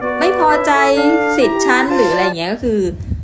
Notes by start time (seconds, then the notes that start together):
0.00 B3 F#4 B4 D5
0.47 C#4 E4 E5
0.71 A4
0.93 D4 F5
1.39 E4 G4 A#5
1.86 F4 C5 A5
2.09 D5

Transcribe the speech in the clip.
ไม่พอใจสิทธิ์ชั้นหรืออะไรเงี้ยก็คือ